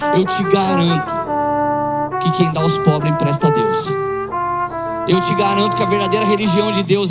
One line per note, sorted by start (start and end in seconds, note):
0.00 0.21 D4
0.26 0.43 F#4
0.43 0.64 G4
0.65 0.86 C#4
0.88 1.06 F#4
1.06 1.26 E4
1.26 2.11 D4
2.11 2.54 F#4
2.59 2.99 G4
2.99 3.41 E4
3.41 3.83 A4
3.85 4.28 G4
4.31 4.70 F4
4.70 5.11 E4
5.11 6.40 F4
6.44 6.85 E4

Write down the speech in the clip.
eu te garanto que quem dá aos pobres empresta a Deus. Eu te garanto que a verdadeira religião de Deus